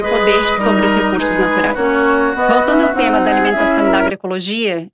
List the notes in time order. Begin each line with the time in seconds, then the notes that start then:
0.00 G#3 G#4 B4 D#5
0.56 G3 D#4 A#4
1.16 G#3 G#4 B4
1.74 A#3 C#4 F#4 C#5
2.35 B3 D#5
2.64 C#4 E5
2.93 C4 D#4 F#5
3.23 G#4
3.51 C#4 E4 E5
3.85 A#4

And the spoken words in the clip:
o poder sobre os recursos naturais. Voltando ao tema da alimentação e da agroecologia,